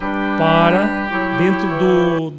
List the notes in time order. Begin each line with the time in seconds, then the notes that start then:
0.00 G3 D4 G4 B4
1.09 F#3 E4 C#5
1.67 E3